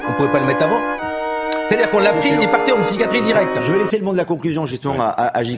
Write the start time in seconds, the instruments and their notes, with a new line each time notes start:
0.00 bassoon D4, trombone F4, violin B4, trumpet G#5
0.97 trombone D#4, bassoon D#4, violin A#4, trumpet F#5
1.96 bassoon A#3, trombone D4, trumpet F5
2.46 violin G#4
2.94 bassoon C4, trombone D#4, violin F#4, trumpet D#5